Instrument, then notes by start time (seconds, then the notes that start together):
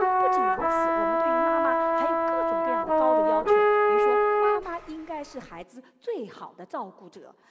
trombone
0.00 F#4
0.60 E4
2.87 D#4
3.46 G#4